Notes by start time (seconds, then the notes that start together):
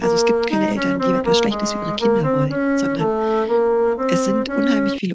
0.01 A#3
0.50 D#4
0.75 C#4
0.98 C4
1.24 A#3
1.49 G#3
2.00 A#3
2.22 C4
2.49 C#4
2.98 A3
3.47 A#3
3.96 C4
4.47 C#4